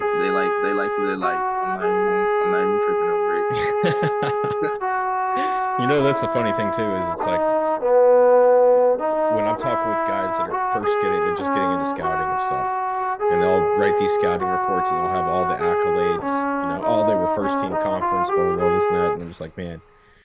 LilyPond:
\new Staff \with { instrumentName = "trombone" } { \time 4/4 \tempo 4 = 100 gis'2 fis'4 gis'4~ | gis'1 | fis'2 e'2 | dis'4 b2 dis'4 |
e'4. fis'8 gis'4 cis'4 | fis'2 gis'2 | fis'2 gis'4 cis'4 | dis'4 cis'8 dis'8 f'8 g'8 gis'4 | }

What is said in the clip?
They like they like what they like. I'm not even I'm not even tripping over it. you know, that's the funny thing too, is it's like when I'm talking with guys that are first getting they're just getting into scouting and stuff, and they'll write these scouting reports and they'll have all the accolades you know, oh, they were first team conference, blah, blah, blah, this and that. And I'm just like, man,